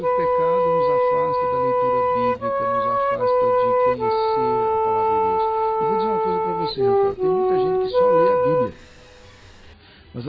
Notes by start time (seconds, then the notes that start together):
0.00 B4
2.38 C#5
3.17 B4
3.97 A4
6.73 G4
7.15 F#4
7.91 B4